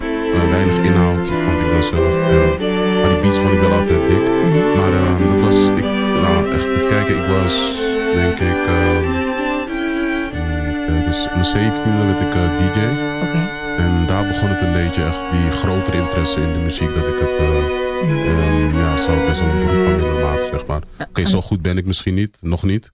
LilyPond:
<<
  \new Staff \with { instrumentName = "violin" } { \time 4/4 \tempo 4 = 93 a'2 b'4 c''4 | d''4 b'4 a'2 | g'4 d''4 e''2 | fis''4 g''4 a''4 g''4 |
fis''1~ | fis''1~ | fis''2 dis''2 | gis''4 fis''4. e''8 dis''4 | }
  \new Staff \with { instrumentName = "violin" } { \time 4/4 e'4 f'2 g'4 | a'4 g'2 fis'4 | d'4 g'2. | a'4 g'2 a'4~ |
a'1~ | a'2. cis''4~ | cis''2 b'2~ | b'4 cis''8 b'8 ais'4 b'4 | }
  \new Staff \with { instrumentName = "viola" } { \time 4/4 c'2 d'4 g4 | d'2 e'4 d'8 c'8 | b2 c'2~ | c'4 d'4 c'8 d'8 e'4 |
d'1~ | d'2. cis'4~ | cis'2 fis'2 | e'8 dis'8 cis'4 fis'2 | }
  \new Staff \with { instrumentName = "cello" } { \time 4/4 a8 g8 f4 e8 d8 e4 | fis4 g4 c4 d4 | g,4 g4 c'4 ais4 | a4 b4 c'4 cis'4 |
d'2 d2~ | d2 d'4 ais4~ | ais2 b2 | gis4 ais4 fis4 b4 | }
>>